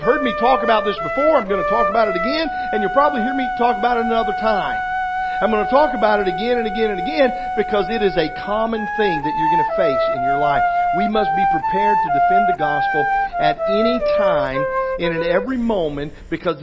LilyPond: \new Staff \with { instrumentName = "flute" } { \time 4/4 \tempo 4 = 124 d''2 e''4 d''4 | e''4 fis''2.~ | fis''1~ | fis''1~ |
fis''2 gis''4 a''4 | e''4 f''2 g''4 | a''4 f''4 g''4. f''8 | e''4 d''4 c''4 b'4 | }